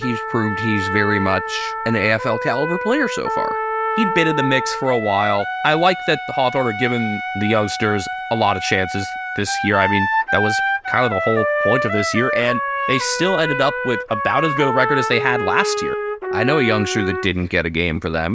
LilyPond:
\new Staff \with { instrumentName = "trumpet" } { \time 4/4 \tempo 4 = 111 a'1 | b'2 a'2~ | a'4 e''4 fis''2~ | fis''1~ |
fis''4. g''8 a''4 g''4 | fis''8 e''8 d''4 e''8 d''8 cis''4 | b'2 cis''4 a'4 | gis'2 fis'2 | }